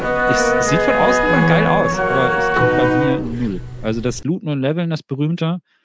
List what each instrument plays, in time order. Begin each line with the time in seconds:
0.00 cello B3, double bass B3, oboe F#4, flute D#5
0.34 double bass A#3
0.65 double bass G#3, oboe G#4
0.97 double bass F#3
1.29 double bass E3, flute C#5
1.91 double bass F#3, cello A#3, oboe F#4
2.57 double bass B2, cello D#4, flute B4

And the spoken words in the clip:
ich, es sieht von außen immer geil aus, aber es kriegt bei mir null. Also das Looten und Leveln, das berühmte